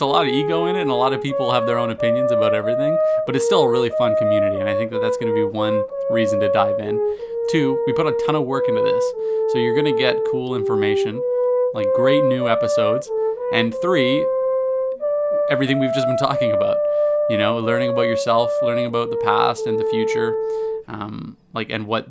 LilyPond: \new Staff \with { instrumentName = "horn" } { \time 4/4 \tempo 4 = 92 gis'2 cis''4 d''4 | dis''4 ais'4 dis''4 cis''8 b'8 | ais'8 c''8 cis''4. gis'8 ais'4~ | ais'4 b'4 a'2 |
g'4 b'4 c''4 d''4 | a'8 b'8 c''2 d''4 | e''4 d''2 cis''4 | d''4 ais'4 a'2 | }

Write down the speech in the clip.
a lot of ego in it, and a lot of people have their own opinions about everything. But it's still a really fun community, and I think that that's going to be one reason to dive in. Two, we put a ton of work into this, so you're going to get cool information, like great new episodes. And three, everything we've just been talking about. You know, learning about yourself, learning about the past and the future, um, like and what